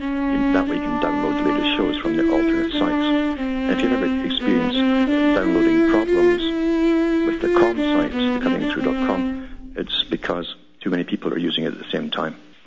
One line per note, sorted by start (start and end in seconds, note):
0.00 0.66 C#4
0.66 2.01 D4
2.03 2.71 E4
2.72 3.36 D4
3.36 4.37 C4
4.41 4.73 B3
4.73 5.07 C4
5.07 5.39 D4
5.39 6.06 E4
6.06 6.39 F4
6.39 7.40 E4
7.41 7.75 F4
7.75 8.09 D4
8.12 8.41 B3
8.41 8.58 C4
8.60 8.77 D4
8.77 9.44 C4